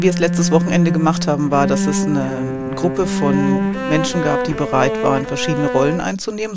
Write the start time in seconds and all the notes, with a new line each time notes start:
0.00 F3
1.50 G3
2.26 C3
3.01 G3
3.73 C4
4.10 B3
4.53 A3
5.24 B3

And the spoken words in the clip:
wir es letztes Wochenende gemacht haben, war, dass es eine Gruppe von Menschen gab, die bereit waren, verschiedene Rollen einzunehmen,